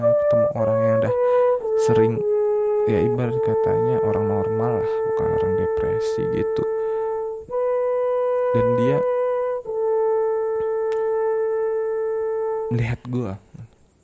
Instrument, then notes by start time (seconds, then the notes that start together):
horn
0.00 D5
0.56 C#5
1.06 B4
1.60 A4
2.13 G#4
3.20 A4
7.49 B4
9.65 A4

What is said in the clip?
ketemu orang yang udah sering ya ibarat katanya orang normal lah bukan orang depresi gitu. Dan dia melihat gue